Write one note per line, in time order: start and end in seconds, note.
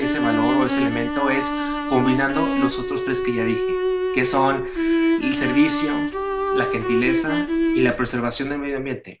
0.00 0.67 D4
0.67 0.89 C#4
0.89 2.26 D4
2.29 2.70 C#4
2.70 4.75 F#4
4.75 5.20 E4
5.20 6.11 D4
6.12 6.80 G4
6.81 7.04 F#4
7.04 7.26 E4
7.26 7.47 D4
7.47 7.93 E4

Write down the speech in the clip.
ese valor o ese elemento es combinando los otros tres que ya dije que son el servicio, la gentileza y la preservación del medio ambiente.